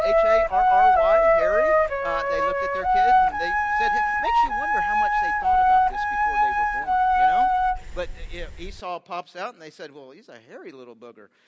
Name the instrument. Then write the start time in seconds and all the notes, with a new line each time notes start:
flute
0.00 E5
0.50 F#5
0.96 E5
1.40 D#5
1.89 C#5
2.82 F#5
3.32 G#5
4.23 A#5
4.49 G#5
5.42 F#5
5.92 G#5
6.84 F#5